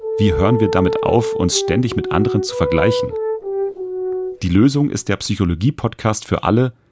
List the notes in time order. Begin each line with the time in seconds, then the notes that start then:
0.00 A4
1.51 G4
1.87 F#4
2.49 B4
3.10 A4
3.42 G4
3.75 F#4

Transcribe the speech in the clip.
wie hören wir damit auf, uns ständig mit anderen zu vergleichen? Die Lösung ist der Psychologie-Podcast für alle,